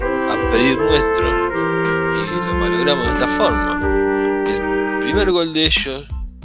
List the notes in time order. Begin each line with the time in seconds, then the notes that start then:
0.00 C4 E4 G4 C5
0.37 B3
0.75 A3 A4
1.15 F4
1.49 E3 G4 A#4
2.26 F3 F4 A4
3.02 F#3 D4 D5
3.79 G3 G4 A#4
4.56 D#4